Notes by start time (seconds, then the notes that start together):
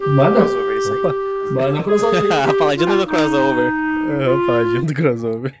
0.00 G4
1.85 G#4
2.41 G4
2.75 F4
3.04 D#4
4.23 F4